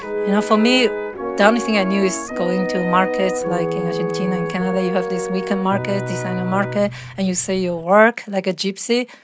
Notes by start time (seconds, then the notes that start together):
0.00 G#3 D#4 G#4 B4
1.13 A#3 C#4 F#4 C#5
1.70 E4
2.27 B3 D#4 D#5
3.41 E3 G#4 C#5
4.55 F#3 A#3 F#4
5.68 B2 D#4 B4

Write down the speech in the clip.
You know, for me, the only thing I knew is going to markets like in Argentina and Canada. You have this weekend market, designer market, and you say your work like a gypsy.